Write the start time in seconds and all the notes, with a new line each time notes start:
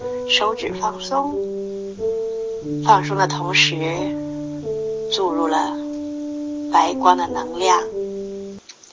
0.00 B3
0.66 F#3
1.30 G3
1.98 A3
2.62 D3
3.96 D4
4.62 A3
5.26 D4
6.91 C4
7.27 B3
7.60 A3
7.91 G3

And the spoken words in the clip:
手指，放松。放松的同时，注入了白光的能量。